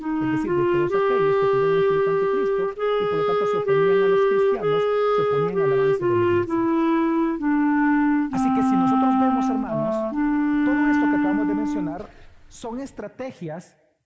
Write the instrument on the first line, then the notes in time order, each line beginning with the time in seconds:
clarinet
0.00 D#4
0.45 F4
0.89 G4
2.76 G#4
3.65 G4
4.58 G#4
5.52 G4
5.99 F4
6.46 E4
7.38 D4
8.29 C4
9.65 A3
10.12 D4